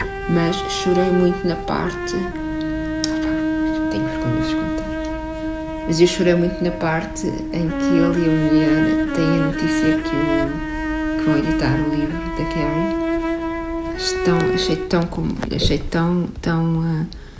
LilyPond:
\new Staff \with { instrumentName = "cello" } { \time 4/4 \tempo 4 = 129 g'1 | f'4 dis'2.~ | dis'1~ | dis'1~ |
dis'8 cis'4 dis'2 cis'8~ | cis'8 dis'4 e'4 dis'4.~ | dis'2 e'2~ | e'2 fis'2 | }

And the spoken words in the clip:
mas chorei muito na parte. Opa, tenho vergonha de contar. Mas eu chorei muito na parte em que ele e a mulher têm a notícia que, o, que vão editar o livro da Carrie. Achei tão, achei tão, achei tão, tão, uh,